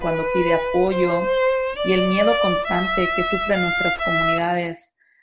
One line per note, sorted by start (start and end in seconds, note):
0.00 0.89 B4
0.89 1.76 C5
1.76 2.64 D5
2.64 3.52 E5
3.53 3.97 F5
3.99 4.38 E5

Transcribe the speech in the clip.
cuando pide apoyo y el miedo constante que sufren nuestras comunidades